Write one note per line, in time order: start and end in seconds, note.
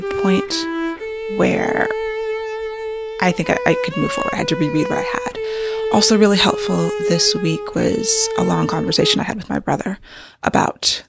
0.00 0.48 G4
0.49 0.98 E4
0.99 3.41 A4
3.42 3.90 B4
3.90 4.37 C#5
4.37 5.33 B4
5.34 6.29 A4
6.29 7.74 G#4
7.77 8.94 A4
8.94 9.19 G#4